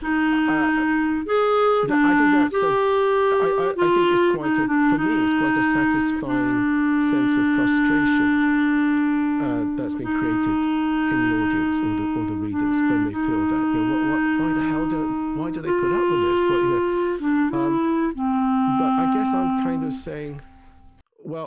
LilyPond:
\new Staff \with { instrumentName = "clarinet" } { \time 4/4 \tempo 4 = 96 dis'2 gis'4 d'4 | g'2 f'4 dis'8 d'8 | dis'2 d'2~ | d'1 |
dis'1 | d'4 dis'2.~ | dis'4 f'2~ f'8 d'8 | e'4 c'2. | }